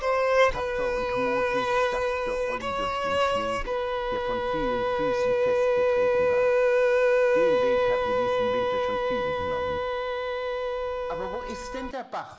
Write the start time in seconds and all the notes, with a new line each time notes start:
0.00 C5
0.53 B4
2.61 C#5
3.66 B4